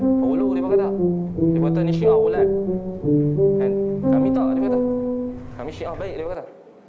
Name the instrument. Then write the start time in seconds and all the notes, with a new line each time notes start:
tuba
0.00 C4
0.68 G3
0.98 F3
1.37 E3
2.01 A3
2.35 G3
2.66 F#3
3.03 D3
3.35 G3
4.03 C4
4.66 B3